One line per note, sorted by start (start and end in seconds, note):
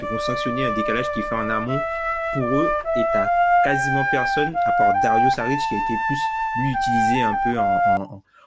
0.01 1.67 D5
1.67 2.40 E5
2.40 2.82 D5
2.84 3.24 E5
3.24 3.66 F5
3.66 4.50 G5
4.53 4.93 F5
4.93 5.35 G5
5.37 6.73 A5
6.73 7.13 G5
7.13 7.32 A5
7.32 7.53 G5
7.56 7.97 F5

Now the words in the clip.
qui vont sanctionner un décalage qui fait en amont pour eux et t'as quasiment personne à part Dario Saric qui a été plus lui utilisé un peu en,